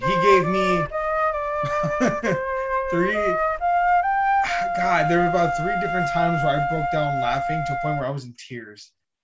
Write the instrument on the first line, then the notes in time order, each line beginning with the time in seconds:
flute
0.01 C5
0.43 D5
0.90 D#5
1.32 D5
2.24 C5
3.12 D#5
3.60 F5
4.02 G5
4.47 F5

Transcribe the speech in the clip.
He gave me three. God, there were about three different times where I broke down laughing to a point where I was in tears.